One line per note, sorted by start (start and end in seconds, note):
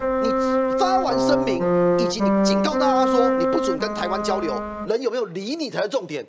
0.00 1.07 C4
1.07 1.58 C3
1.58 2.12 F3
2.18 2.70 G3
2.70 3.78 C4
3.79 4.87 G#3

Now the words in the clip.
你发完声明，以及你警告大家说你不准跟台湾交流，人有没有理你才是重点。